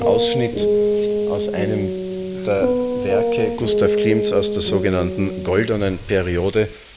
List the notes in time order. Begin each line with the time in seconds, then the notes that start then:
0.00 A#3
0.55 G#3
1.54 F#3
2.61 B3
3.08 A#3
3.62 G#3
4.66 F#3